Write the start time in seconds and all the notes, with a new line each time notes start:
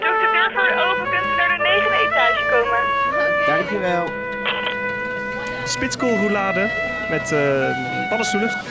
0.01 A4
0.54 B4
1.04 C#5
1.58 D5
2.11 E5
2.36 D5
2.63 C#5
3.11 D5
3.67 B4
5.99 E5
7.60 F#5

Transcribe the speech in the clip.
Doe ik de deur voor open, kunt u naar de negende etage komen. Oké. Dankjewel. spitskoolroulade met eh paddenstoelen.